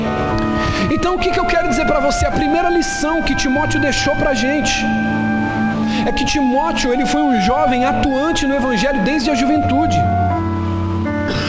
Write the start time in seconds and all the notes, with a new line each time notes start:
0.02 D#5
1.16 F5
2.30 G5
5.77 G#5
6.92 F#5
8.06 G#5
9.23 F5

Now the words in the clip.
Então o que, que eu quero dizer para você? A primeira lição que Timóteo deixou para a gente é que Timóteo ele foi um jovem atuante no Evangelho desde a juventude.